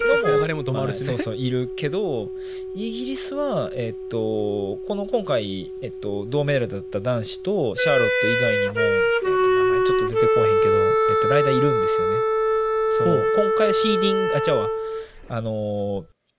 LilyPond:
\new Staff \with { instrumentName = "clarinet" } { \time 4/4 \tempo 4 = 127 ais'8 gis'8 fis'2.~ | fis'1~ | fis'1~ | fis'1~ |
fis'8 b'2 ais'4 fis'8~ | fis'4. a'2~ a'8~ | a'1~ | a'1 | }